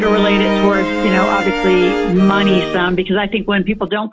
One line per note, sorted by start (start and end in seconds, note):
0.00 0.69 G3
0.00 1.40 D#4
0.00 0.71 A#4
0.00 0.72 D#5
0.69 1.40 G#3
0.69 1.43 C5
0.69 2.15 F5
1.40 2.14 A#3
1.40 2.12 D4
1.40 1.78 A#4
1.79 2.15 G#4
2.14 2.88 D#3
2.14 2.85 A#3
2.14 2.87 G4
2.14 2.87 D#5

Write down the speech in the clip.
to relate it towards, you know, obviously money some, because I think when people don't